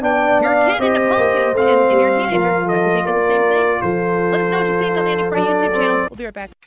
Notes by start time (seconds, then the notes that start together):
0.00 B3 D4 D5 G5
0.43 F5
0.78 C4 G4 C5 D#5
1.17 A#3
1.53 A3 C4 F5
1.90 G3
2.30 F3 F4 A#4
2.65 A4 D#5
3.04 A#3 A#4 D5
3.81 F3 A4 C5
5.33 F#3 D4 D5
5.72 C4